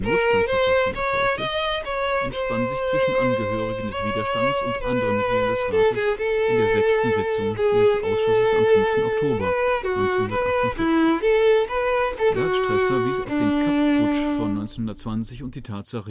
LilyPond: \new Staff \with { instrumentName = "violin" } { \time 4/4 \tempo 4 = 131 ais'4 c''4 cis''4 dis''4 | cis''4 c''2.~ | c''8 cis''2 b'4.~ | b'8 a'8 gis'8 a'2~ a'8~ |
a'8 gis'4 a'2~ a'8~ | a'8 b'4 fis'4 b'4 e'8~ | e'8 a'4 b'4 a'8 fis'4~ | fis'4 d'2. | }